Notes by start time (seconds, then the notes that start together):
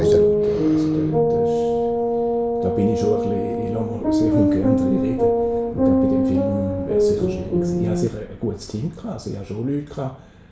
0.00 G#3
0.56 D#3
1.11 A#3
4.03 D#4
4.31 D4
4.62 C4
5.18 A#3
5.77 C4
6.34 C#4
6.88 G#3
7.20 F#3
7.51 F3